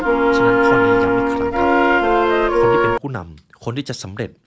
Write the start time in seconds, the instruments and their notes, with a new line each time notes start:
0.00 bassoon A#3, clarinet C#4, oboe F4, flute A#4
1.51 bassoon C#4, clarinet F4, oboe A#4, flute F5
2.00 bassoon A3, oboe C5
2.28 flute D#5
2.49 bassoon A#3, oboe A#4, flute C#5